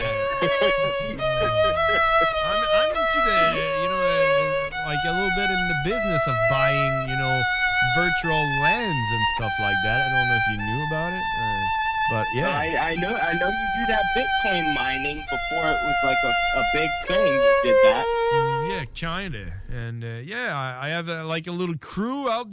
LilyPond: \new Staff \with { instrumentName = "violin" } { \time 4/4 \tempo 4 = 102 cis''2 dis''4 e''4 | dis''4 e''4 cis''2 | fis''2 e''2 | fis''2 a''4 ais''4 |
g''2 a''2~ | a''2 g''2~ | g''2 f''2~ | f''4 cis''4 c''8 ais'4. | }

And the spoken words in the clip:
Uh, I'm I'm into the uh, you know uh, uh, like a little bit in the business of buying you know virtual lands and stuff like that. I don't know if you knew about it, uh, but yeah, Well, I, I know. I know you do that Bitcoin mining before it was like a, a big thing. You did that. Mm, yeah, kinda, and uh, yeah, I, I have uh, like a little crew out